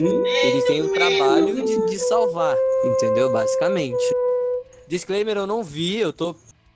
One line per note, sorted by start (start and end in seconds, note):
0.00 0.78 B4
0.78 1.56 G4
1.58 1.97 A4
1.98 2.35 B4
2.35 3.89 C5
3.89 4.67 B4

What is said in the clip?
Eles têm o trabalho de, de salvar, entendeu? Basicamente. Disclaimer, eu não vi, eu tô